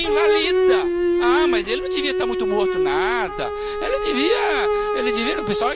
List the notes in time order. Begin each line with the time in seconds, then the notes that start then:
0.03 G#4
0.43 F#4
0.81 F4
1.65 F#4
3.27 G#4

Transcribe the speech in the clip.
invalida. Ah, mas ele não devia estar muito morto, nada. Ele devia, ele devia, o pessoal